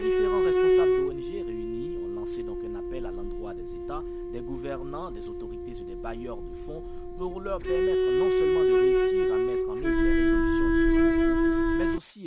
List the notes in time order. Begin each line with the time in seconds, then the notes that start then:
0.00 F#4
1.08 F4
7.64 F#4
9.82 E4